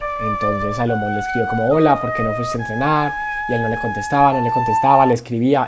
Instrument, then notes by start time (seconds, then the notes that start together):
flute
0.00 D5
0.86 F#5
1.70 D#5
2.58 G#5
4.30 A5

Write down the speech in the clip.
Entonces Salomón le escribió como, hola, ¿por qué no fuiste a entrenar? Y él no le contestaba, no le contestaba, le escribía.